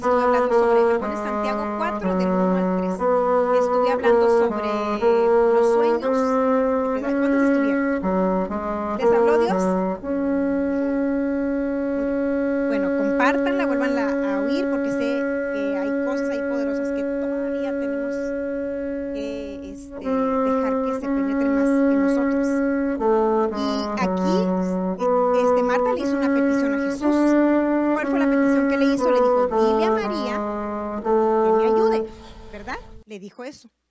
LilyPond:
\new Staff \with { instrumentName = "bassoon" } { \time 4/4 \tempo 4 = 60 b8 ais8 gis4 fis4 b4 | ais8 gis8 ais4 c'4 cis'4 | fis8 gis8 ais8 fis8 cis'2~ | cis'1~ |
cis'1 | c'4 cis'2 a8 gis8 | fis4 b4 cis'4 d'4 | cis'4 b8 a8 gis4 a4 | }